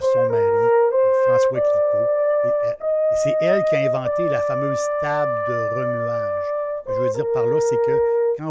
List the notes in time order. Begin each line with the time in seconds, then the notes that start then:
0.00 C5
0.29 A#4
0.91 C5
1.54 D5
2.80 D#5
4.03 D5
6.86 C5
7.14 A#4